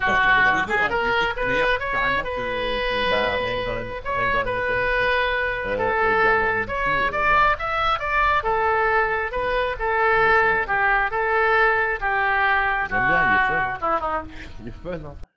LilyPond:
\new Staff \with { instrumentName = "oboe" } { \time 4/4 \tempo 4 = 135 fis'4. gis'8 ais'4 b'4 | cis''4 b'2.~ | b'4 cis''4 b'2~ | b'4 a'2 cis''4 |
d''4 e''4 d''4 a'4~ | a'4 b'4 a'2 | g'4 a'2 g'4~ | g'4 fis'2 e'8 dis'8 | }